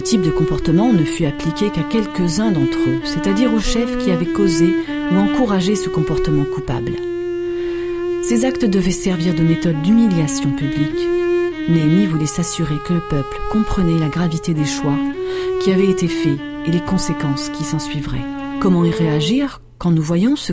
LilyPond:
\new Staff \with { instrumentName = "viola" } { \time 4/4 \tempo 4 = 99 fis'4 e'4 d'2 | e'4 d'4 b4 e'4 | d'4 fis'2 f'4~ | f'2. dis'4 |
cis'4. dis'8 f'4 dis'4 | gis'1 | cis'4 fis'4. e'8 d'4~ | d'2 cis'4 a4 | }